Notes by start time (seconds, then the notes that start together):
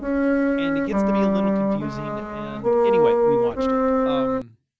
0.00 C#4
0.91 G3
1.79 G#3
2.62 A#3
3.55 C4